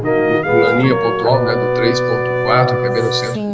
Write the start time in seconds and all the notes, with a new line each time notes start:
0.00 D#3 A#3 F#4 D#5
0.43 G#3 B3 G#4 F5
0.83 F#3 A#3 F#4 C#5
1.28 B2 B3 D5